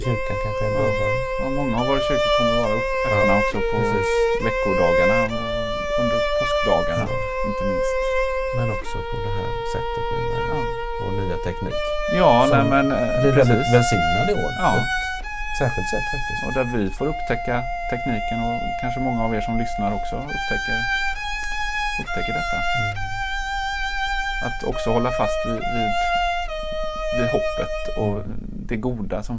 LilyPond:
\new Staff \with { instrumentName = "violin" } { \time 4/4 \tempo 4 = 68 c''2 d''4 c''4 | ais'4 c''4 d''2 | c''2 ais'2~ | ais'4~ ais'16 d''4 dis''4 f''8.~ |
f''16 fis''4 gis''2 f''8.~ | f''2. g''4 | gis''4 f''4 g''2 | dis''4 f''4 dis''2 | }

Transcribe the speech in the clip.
kyrkan kanske ändå. Ja, va? ja, många av våra kyrkor kommer vara upp, öppna Ja, också på Precis. veckodagarna och under påskdagarna Ja. inte minst. Men också på det här sättet nu med Ja, vår nya teknik. ja nej, Som men eh, blir väldigt precis. välsignad i år. Ja. På ett särskilt sätt faktiskt. Och där vi får upptäcka tekniken och kanske många av er som lyssnar också upptäcker, upptäcker detta. Mm. Att också hålla fast vid, vid, vid hoppet och det goda som